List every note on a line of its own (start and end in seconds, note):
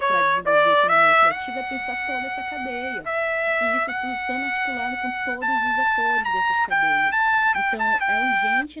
0.00 0.43 C#5
0.45 0.88 D5
0.88 1.30 E5
1.30 3.03 F#5
3.04 3.88 E5
3.88 5.39 F#5
5.41 6.24 A5
6.24 6.67 A#5
6.69 7.12 G5
7.12 7.54 A5
7.54 7.75 G5
7.78 8.00 A5
8.00 8.65 G5